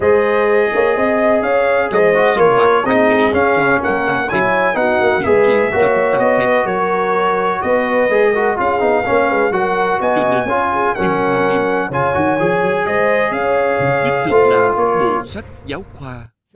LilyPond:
<<
  \new Staff \with { instrumentName = "trumpet" } { \time 4/4 \tempo 4 = 126 dis''2. f''4 | dis''4 cis''4 dis''4 f''4 | fis''4 gis''4 fis''4 e''4~ | e''4 dis''4 cis''2 |
dis''2 f''2 | fis''4 gis''2 fis''4~ | fis''4 gis''2 dis''4 | f''2. cis''4 | }
  \new Staff \with { instrumentName = "horn" } { \time 4/4 c''4. cis''8 dis''4 cis''4 | c''4 ais'4 gis'2 | ais'4 cis''4 fis'4 b'4 | cis''4. b'8 ais'2 |
b'4. ais'8 gis'4 cis''8 b'8 | ais'4 dis''4 cis''8 gis'8 ais'4~ | ais'4 cis''2 c''4 | cis''2 c''4 ais'4 | }
  \new Staff \with { instrumentName = "trombone" } { \time 4/4 gis'1~ | gis'8 fis'8 f'4 dis'4 cis'4~ | cis'4 e'4 dis'4 gis'4 | fis'1~ |
fis'4 gis'8 fis'8 f'8 dis'8 cis'4 | fis'2 f'4 cis'4~ | cis'4 f'8 fis'8 gis'2~ | gis'2 f'2 | }
  \new Staff \with { instrumentName = "tuba" } { \time 4/4 gis4. ais8 c'4 cis'4 | gis4 ais4 c'4 cis'4 | ais4 fis4 b8 ais8 gis4 | ais4 b4 fis2 |
b4 gis4 cis'8 b8 ais8 gis8 | fis4 b4 cis'4 fis4~ | fis4 cis8 dis8 f8 fis8 gis4 | cis'4 cis4 a4 ais4 | }
>>